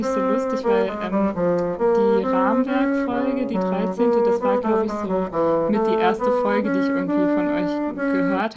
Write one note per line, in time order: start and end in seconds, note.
0.01 0.63 C4
0.63 0.85 A#3
0.87 1.09 G#3
1.10 1.33 G3
1.35 1.77 F3
1.77 2.22 A#3
2.22 2.65 C4
2.65 3.09 C#4
3.09 3.53 C#3
3.53 3.96 F#3
3.96 4.39 A#3
4.39 4.61 B3
4.62 4.84 A3
4.87 5.07 G#3
5.07 5.29 F#3
5.31 5.72 E3
5.72 6.16 A3
6.18 6.62 B3
6.62 7.06 C#4
7.06 7.94 D4
7.96 8.40 C#4